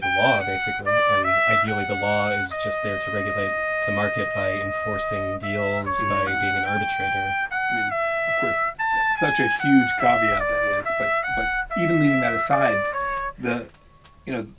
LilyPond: \new Staff \with { instrumentName = "trumpet" } { \time 4/4 \tempo 4 = 144 g''4 fis''4 d''4 e''4 | fis''2 dis''2~ | dis''1~ | dis''4 e''4 cis''4 fis''4 |
g''2 fis''4 e''4~ | e''4 a''4 gis''4 fis''4 | e''4 d''4 e''4 fis''4 | e''2 d''4 cis''4 | }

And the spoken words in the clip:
the law, basically. And ideally, the law is just there to regulate the market by enforcing deals, by Yeah. being an arbitrator. I mean, of course, such a huge caveat that is, but but even leaving that aside, the you know